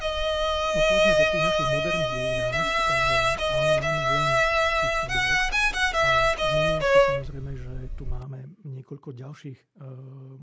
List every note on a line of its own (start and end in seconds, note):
0.00 2.52 D#5
2.52 3.36 E5
3.38 3.80 D#5
3.82 5.08 E5
5.08 5.50 F#5
5.52 5.73 G#5
5.73 5.93 F#5
5.93 6.35 E5
6.37 6.79 D#5
6.80 7.22 C#5